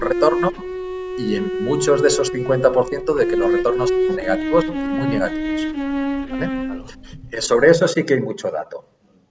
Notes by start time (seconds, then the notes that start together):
0.00 F4
0.55 F#4
3.18 F4
3.65 F#4
4.20 D#4
4.72 C#4
5.25 D#4
5.73 C#4
6.28 C4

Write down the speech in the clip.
retorno y en muchos de esos 50% de que los retornos sean negativos y muy negativos. ¿vale? Eh, sobre eso sí que hay mucho dato.